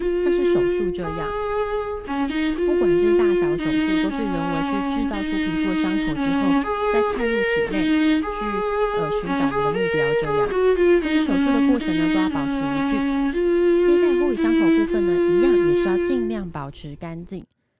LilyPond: \new Staff \with { instrumentName = "viola" } { \time 4/4 \tempo 4 = 117 f'2 gis'2 | cis'8 dis'8 f'2 dis'4 | cis'2 dis'2 | cis'4 gis'4 ais'4 dis'4 |
gis'2 cis'8 gis'8 ais'4 | gis'8 fis'8 f'8 dis'8 cis'4 dis'4 | cis'2 f'2 | e'4 f'2. | }